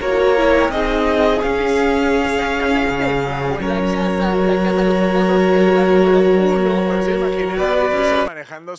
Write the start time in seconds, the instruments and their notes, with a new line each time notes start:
0.00 cello A#3, viola F#4, violin A#4 C#5
0.37 viola E4
0.68 cello C4, viola D#4, violin G#4 D#5
1.41 cello C#4, viola C#4, violin F5
2.89 cello C#3
3.59 cello F#3, violin A#4 C#5
4.30 viola F#4
7.57 cello B3, violin B4 D5
7.91 cello C#4